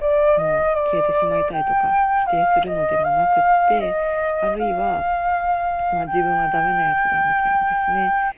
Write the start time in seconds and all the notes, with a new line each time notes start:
0.00 D5
0.37 D#5
0.74 D5
1.52 G5
2.26 F5
2.66 D#5
3.04 F5
3.80 D#5
4.58 F5
6.06 G5